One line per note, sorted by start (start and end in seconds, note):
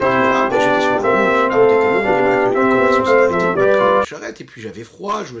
0.00 0.50 C4
0.00 0.51 E4
0.00 1.51 G4
0.00 0.51 C5
0.50 1.01 B3
0.50 1.02 D4
0.50 1.02 D5
1.02 1.53 A#3
1.02 2.03 C4
1.02 1.49 E5
1.49 2.04 A3
1.49 2.02 A4
1.49 2.51 F5
2.03 2.55 B3
2.03 2.54 D4
2.03 3.06 G4
2.53 2.77 C4
2.53 3.57 C4
2.53 3.04 E5
2.77 3.02 B3
3.05 3.29 A3
3.05 3.31 C5
3.05 3.31 F5
3.29 3.53 F3
3.29 3.56 A4
3.29 3.56 E5
3.53 4.04 G3
3.53 4.05 B4
3.53 4.05 D5
3.60 3.79 G4
3.79 4.04 F4